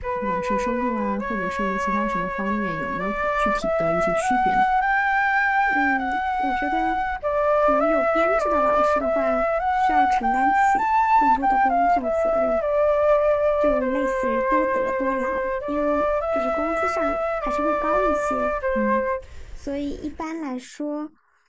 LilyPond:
\new Staff \with { instrumentName = "flute" } { \time 4/4 \tempo 4 = 100 b'2 cis''2~ | cis''4 d''4 e''4 fis''4 | g''2 fis''2 | d''4 e''4 d''4 e''4 |
fis''4 g''4 a''4 g''8 f''8 | e''4 d''2 c''4~ | c''2 d''4 e''4~ | e''4 d''2 c''4 | }